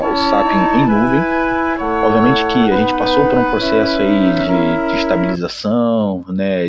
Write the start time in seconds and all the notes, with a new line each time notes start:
0.00 C#4 E4 C#5 A5
0.43 D#4
0.87 E4 B4 G#5
1.77 A3 C#5 F#5
2.66 B3 D#4 B4
3.56 C#4 E4 E5
4.00 D#4
4.46 E4 A#4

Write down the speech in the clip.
O SAP em, em Moving. Obviamente que a gente passou por um processo aí de, de estabilização, né?